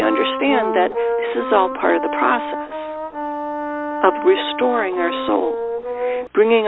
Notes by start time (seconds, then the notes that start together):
0.00 C4
0.46 A3
0.92 A#3
1.36 C4
1.79 D4
2.69 D#4
3.12 D4
4.94 C4
5.38 A#3
5.81 B3